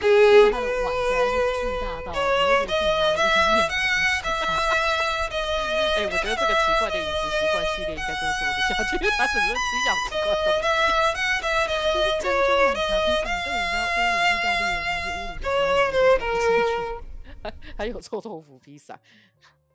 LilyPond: \new Staff \with { instrumentName = "violin" } { \time 4/4 \tempo 4 = 113 gis'4 b'2. | cis''4 dis''4 e''4 fis''4 | e''2 dis''4. e''16 fis''16 | e''4 dis''2 fis''4~ |
fis''4 gis''4 b''4 dis''4 | e''4 fis''8 e''8 dis''4 cis''4 | dis''4 f''2.~ | f''4 cis''4 c''8 ais'4. | }